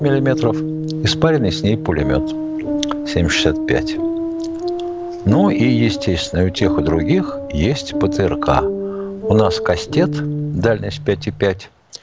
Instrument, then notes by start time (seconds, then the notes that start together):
tuba
0.00 D#3
1.96 D#4
2.64 D4
3.29 D#4
3.97 E4
4.60 F4
5.25 D4
5.91 C#4
6.60 D4
7.24 C#4
7.92 D4
8.57 G3
9.21 A3
9.89 D3